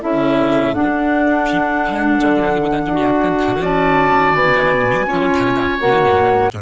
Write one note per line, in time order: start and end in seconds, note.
0.00 0.74 C#4
0.00 0.73 E4
0.00 3.61 A4
0.00 0.73 E5
0.73 2.18 D4
0.73 2.91 D4
0.73 3.63 F#5
2.18 2.85 D3
2.85 3.58 D4
2.91 5.08 F#4
3.61 4.33 C#4
3.61 5.05 D5
3.61 4.34 A5
4.34 5.06 B3
4.34 5.79 G#5
5.06 5.78 C#4
5.06 5.79 F4
5.06 6.50 C#5
5.79 6.50 A#3
5.79 6.50 F#4
5.79 6.50 F#5